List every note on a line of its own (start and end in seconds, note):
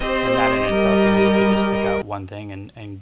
0.00 0.68 C4
0.00 2.02 G4
0.00 0.69 C5
0.00 2.02 D#5
0.68 2.02 G3
0.68 2.02 A#4